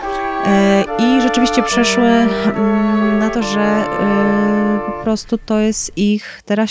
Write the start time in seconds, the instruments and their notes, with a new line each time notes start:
0.00 cello E4, trombone G4, oboe C#5, flute G5
0.83 cello D4, trombone A4, oboe D5, flute F5
1.69 cello G3, trombone A#4, flute E5
2.54 cello A3, trombone A4, oboe C#5
2.99 trombone G4
3.38 cello D3, trombone F4, oboe A4, flute D5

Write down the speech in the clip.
E, I rzeczywiście przeszły mm, na to, że e, po prostu to jest ich teraz